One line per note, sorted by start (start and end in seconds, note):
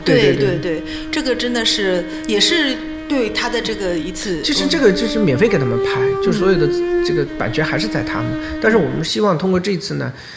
0.00 4.55 D#4
4.56 5.45 D4
5.45 6.36 G4
6.37 7.26 F4
7.26 9.08 D#4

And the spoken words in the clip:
对对对对这个真的是也是对他的这个一次。其实嗯这个就是免费给他们拍，就所有的这个版权还是在他们。但是我们希望通过这次呢，